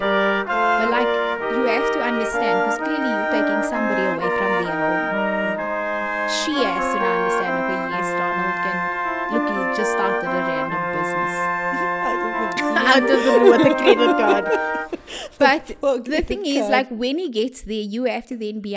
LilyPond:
<<
  \new Staff \with { instrumentName = "clarinet" } { \time 4/4 \tempo 4 = 129 d''4 f''4 d''4 dis''4~ | dis''4 f''4 g''2 | gis''4 ais''4 g''4 ais''4 | gis''2. g''4~ |
g''4 a''2.~ | a''4 g''2 a''4~ | a''1 | ais''4 a''8 g''8 f''4 g''4 | }
  \new Staff \with { instrumentName = "trumpet" } { \time 4/4 ais'4 c''4 ais'2~ | ais'1 | c''4 d''4 ais'2 | c''2 cis''2 |
c''1 | d''2 c''2~ | c''2. d''4~ | d''4 c''4. ais'4. | }
  \new Staff \with { instrumentName = "trombone" } { \time 4/4 g'4 f'2 g'4~ | g'4 d'4 dis'2~ | dis'4 f'4 dis'2~ | dis'2 f'2 |
e'4 f'2.~ | f'2 e'4 f'4~ | f'1 | g'8 f'8 dis'4 f'4 dis'4 | }
  \new Staff \with { instrumentName = "bassoon" } { \time 4/4 g4 a4 ais4 dis4~ | dis4 ais4 dis'4 d'4 | c'4 ais4 dis'4 g4 | gis2 cis'8 c'8 ais4 |
c'4 f2 f'8 e'8 | d'8 c'8 ais4 c'4 f4~ | f2 f'8 e'8 d'8 c'8 | ais4 c'4 d'4 dis'4 | }
>>